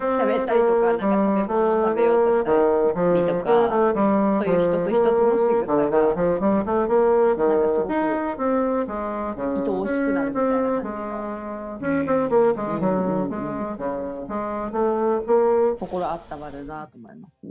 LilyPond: \new Staff \with { instrumentName = "bassoon" } { \time 4/4 \tempo 4 = 122 c'4 ais4 g4 a4 | ais4 dis4 f4 ais8 a8 | g4 f4 ais4. d8 | dis8 f8 g8 a8 ais4 dis4 |
dis'4 c'4 gis4 cis4 | cis'4 c'4 gis2 | cis'8 c'8 ais8 gis8 fis4 gis4 | cis4 gis4 a4 ais4 | }